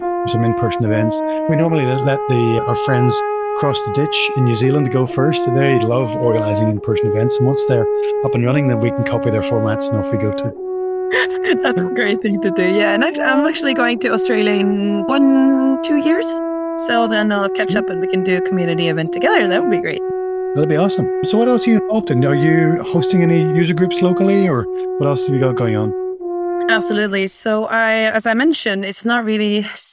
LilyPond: \new Staff \with { instrumentName = "horn" } { \time 4/4 \tempo 4 = 71 f'4 dis'4 gis'2~ | gis'4. fis'8 f'4 dis'4 | gis'2 cis'2~ | cis'8 fis'2 e'4 d'8 |
e'8 fis'4 e'2~ e'8~ | e'8 fis'2 f'4 fis'8~ | fis'2 f'4 fis'4 | f'4 fis'2 f'4 | }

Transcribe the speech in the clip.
for some in-person events. We normally let the our friends across the ditch in New Zealand to go first. They love organizing in person events. And once they're up and running, then we can copy their formats and off we go to. That's a great thing to do. Yeah. And I, am actually going to Australia in one, two years. So then I'll catch mm. up and we can do a community event together. That would be great. That'd be awesome. So what else are you involved in? Are you hosting any user groups locally or what else have you got going on? Absolutely. So I, as I mentioned, it's not really